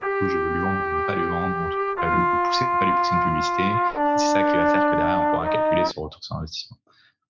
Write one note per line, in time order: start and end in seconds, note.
0.02 1.97 G4
1.97 3.93 F4
3.94 5.41 D4
5.41 5.91 D#4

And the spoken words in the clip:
coup je veux lui vendre ou ne pas lui vendre ou en tout cas lui pousser pas lui pousser une publicité. C'est ça qui va faire que derrière on pourra calculer son retour sur investissement.